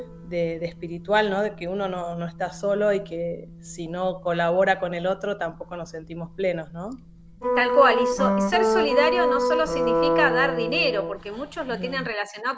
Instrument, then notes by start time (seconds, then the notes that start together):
bassoon
0.00 E3
7.40 B3
8.16 G3
8.51 A3
8.87 B3
9.65 E3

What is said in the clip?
espiritual, ¿no? De que uno no, está solo y que si no colabora con el otro tampoco nos sentimos plenos, ¿no? Tal cual, y, ser solidario no solo significa dar dinero, porque muchos lo tienen relacionado